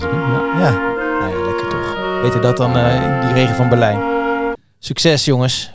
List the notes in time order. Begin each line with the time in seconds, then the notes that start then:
0.00 A#3 C#4 F4 A#4
0.96 D#4 C5
1.29 F4 A#4 C#5
1.65 G#3
1.94 F#3 F#4 D#5
2.60 F3 C4 A4 F5
3.90 A#3 C#4 A#4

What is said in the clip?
ik, hè? Ja. Ja. Ja. Nou ja, lekker toch. Beter dat dan eh, in die regen van Berlijn. Succes jongens.